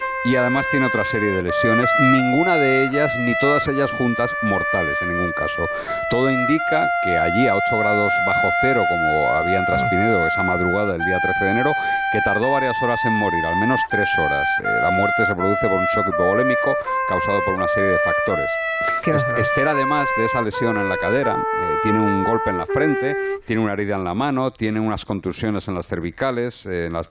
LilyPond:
\new Staff \with { instrumentName = "trumpet" } { \time 4/4 \tempo 4 = 82 c''2 d''8 e''8 f''4 | e''4 d''2. | e''4 f''2.~ | f''2. g''4~ |
g''4 a''2 g''4 | f''4 e''4 d''4 c''4 | d''4 e''4 d''4 c''4 | b'4 a'2 g'4 | }